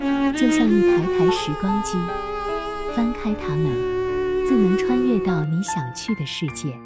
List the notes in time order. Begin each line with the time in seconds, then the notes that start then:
0.00 C#4
0.34 D#4
0.68 F4
1.02 F#4
1.35 G#4
3.40 F#4